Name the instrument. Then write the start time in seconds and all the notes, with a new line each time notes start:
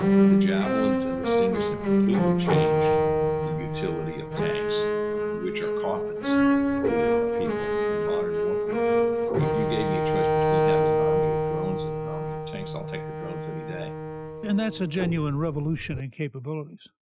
double bass
0.00 G3
0.62 C4
1.23 A#3
1.53 G#3
1.84 G3
2.16 F3
2.51 D#3
4.37 G#3
6.21 C#4
6.87 A#3
7.48 G#3
8.72 A#3
9.37 D#3